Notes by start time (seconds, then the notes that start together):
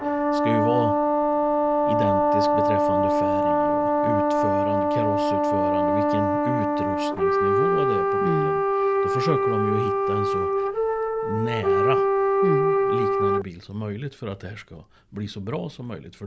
0.00 D4
7.18 G4
10.73 A4
11.63 G4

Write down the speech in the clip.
ska ju vara identisk beträffande färg och utförande, karossutförande, vilken utrustningsnivå det är på bilen. Då försöker de ju hitta en så nära Mm. liknande bil som möjligt för att det här ska bli så bra som möjligt för